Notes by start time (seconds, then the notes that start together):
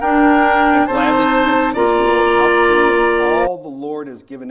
0.00 D4 A#4 G5
0.86 C4 D#4 C5 A5
1.73 A#3 F4 D5 A#5